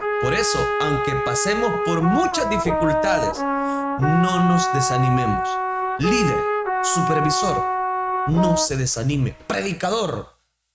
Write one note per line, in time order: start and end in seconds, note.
0.00 2.00 G#4
2.02 2.32 F#4
2.32 2.66 E4
2.68 3.35 D#4
3.35 4.01 C#4
4.01 6.01 F#4
6.02 6.65 G#4
6.65 8.32 F#4
8.36 8.69 D#4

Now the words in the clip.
Por eso, aunque pasemos por muchas dificultades, no nos desanimemos. Líder, supervisor, no se desanime. Predicador,